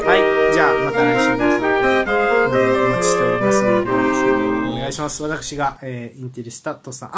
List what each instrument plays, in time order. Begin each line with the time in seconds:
0.00 bassoon D#3, clarinet G4, violin A#4, trumpet D#5
0.92 bassoon A#3, clarinet D4, trumpet F5
1.13 bassoon C4, clarinet D#4
1.38 bassoon D4, clarinet F4, trumpet G#5
1.59 bassoon D#4, clarinet G4, trumpet G5
1.81 bassoon C4, violin D#5
2.05 bassoon G#3, clarinet G#4, violin C5, trumpet F5
2.29 bassoon A#3
2.50 bassoon C4, clarinet G4, trumpet D#5
2.73 trumpet D5
2.93 bassoon F3, clarinet G#4
3.39 bassoon G3, clarinet G4, violin B4
3.64 clarinet F4
3.84 bassoon C3, clarinet D#4, violin G4, trumpet C5